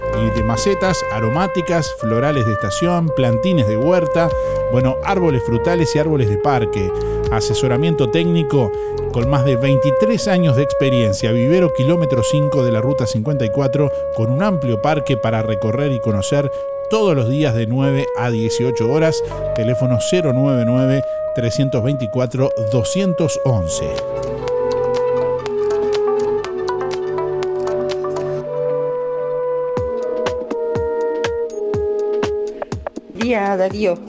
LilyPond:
\new Staff \with { instrumentName = "horn" } { \time 4/4 \tempo 4 = 59 c''2 d''4 c''4~ | c''4 ais'4 gis'2~ | gis'4 cis''8 c''8 cis''4 c''4~ | c''4 cis''2.~ |
cis''4. b'8 ais'4 dis''4~ | dis''2 cis''2 | b'4 gis'4 fis'2 | b'2 ais'4 gis'4 | }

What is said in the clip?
y de macetas, aromáticas, florales de estación, plantines de huerta, bueno, árboles frutales y árboles de parque. Asesoramiento técnico con más de 23 años de experiencia. Vivero kilómetro 5 de la Ruta 54 con un amplio parque para recorrer y conocer todos los días de 9 a 18 horas. Teléfono 099 324 211. Día Darío.